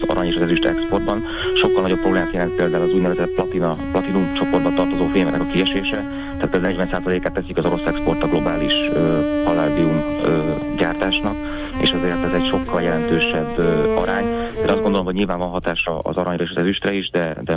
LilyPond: \new Staff \with { instrumentName = "viola" } { \time 4/4 \tempo 4 = 128 e'2. fis'4 | e'4 fis'2. | cis'1~ | cis'1~ |
cis'16 d'2.~ d'8.~ | d'1~ | d'4 c'2 ais4~ | ais4 a4 ais4 a4 | }